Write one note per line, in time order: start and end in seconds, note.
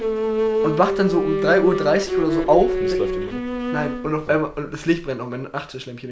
0.00 0.81 A3
0.84 2.05 G3
2.07 2.26 F#3
2.26 2.46 E3
2.46 3.27 F#3
3.30 4.11 B3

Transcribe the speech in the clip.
Und wach dann so um 3.30 Uhr oder so auf. Und es läuft immer noch. Nein, und auf einmal, und das Licht brennt auf mein Nachttischlämpchen.